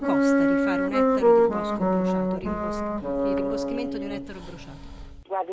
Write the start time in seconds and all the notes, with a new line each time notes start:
0.00 C#4
0.91 C4
1.20 A#3
1.48 G#3
1.78 F#3
2.44 G#3
3.01 C#3